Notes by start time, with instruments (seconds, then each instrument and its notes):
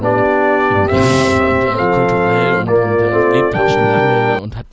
0.00 tuba B3, trombone D4, horn G4, trumpet D5
0.87 tuba C4, trombone C4, trumpet E5
1.74 tuba F3, horn A4, trumpet F5
2.66 tuba A#3, trombone A#3, horn F4, trumpet D5
3.10 tuba A3, trombone C4
3.52 tuba G3, trombone D4, horn A#4, trumpet G5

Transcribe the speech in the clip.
Ne? Und ja, und, und äh, kulturell und, und er lebt da auch schon lange und hat